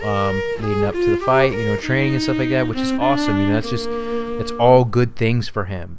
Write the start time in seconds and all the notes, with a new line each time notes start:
0.00 A#4
0.61 G#4
0.94 F4
1.20 G4
1.52 A#4
1.82 D#4
2.73 C4
3.00 D4
3.63 A#3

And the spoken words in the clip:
um, leading up to the fight, you know, training and stuff like that, which is awesome. You know, that's just that's all good things for him.